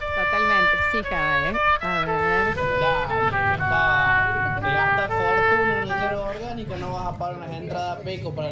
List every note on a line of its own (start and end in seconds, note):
0.00 1.03 D5
1.03 1.53 C#5
1.53 1.78 D5
1.80 2.06 E5
2.06 2.55 A4
2.55 3.07 B4
3.09 3.31 A4
3.31 3.57 G4
3.59 4.61 F#4
4.61 5.08 G4
5.08 5.85 A4
5.88 6.14 G4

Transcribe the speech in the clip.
totalmente. Sí, Java, ¿eh? A ver. Dale, Java. Te gastas fortuna en una hierba orgánica, no vas a pagar unas entradas peco para